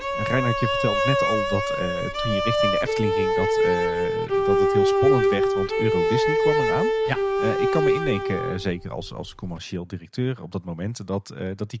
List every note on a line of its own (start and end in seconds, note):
0.00 2.13 C#5
2.13 2.85 D5
2.86 4.28 A4
4.28 5.69 G4
5.69 7.12 A4
7.13 8.56 G4